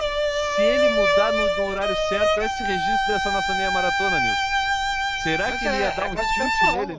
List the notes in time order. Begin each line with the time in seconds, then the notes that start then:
0.00 D5
1.82 D#5
2.40 G5
6.17 A5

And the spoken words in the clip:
se ele mudar no, no horário certo, esse registro dessa nossa meia maratona, Newton. Será Mas que ele ia é, dar um recorde tilt nele?